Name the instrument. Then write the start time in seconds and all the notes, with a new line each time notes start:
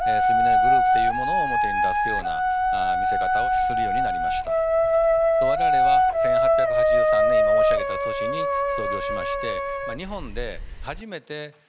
flute
0.00 F#5
1.10 G#5
2.22 F#5
4.44 E5
5.56 F#5
6.12 E5
6.66 D#5
7.77 C#5